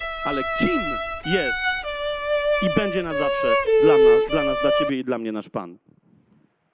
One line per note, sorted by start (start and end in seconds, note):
0.00 1.22 E5
1.23 1.83 F#5
1.83 3.06 D5
3.10 3.65 C#5
3.65 4.26 A4
4.29 4.90 D5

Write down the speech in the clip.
ale kim jest i będzie na zawsze dla, na, dla nas, dla Ciebie i dla mnie nasz Pan.